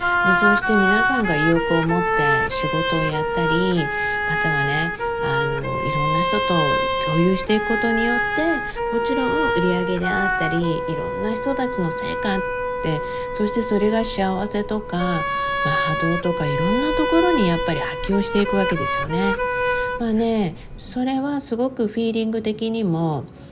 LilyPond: \new Staff \with { instrumentName = "oboe" } { \time 4/4 \tempo 4 = 96 f'4 fis'4 gis'8 ais'8 a'4 | c''4 ais'4 gis'2 | ais'4 c''2. | gis'2 ais'2 |
fis'4 b'2.~ | b'1 | cis''2 b'2~ | b'4 ais'8 b'8 cis''8 ais'8 b'4 | }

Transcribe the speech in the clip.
でそうして皆さんが意欲を持って仕事をやったりまたはねあのいろんな人と共有していくことによってもちろん売り上げであったりいろんな人たちの成果ってそしてそれが幸せとか、まあ、波動とかいろんなところにやっぱり波及していくわけですよね。まあねそれはすごくフィーリング的にも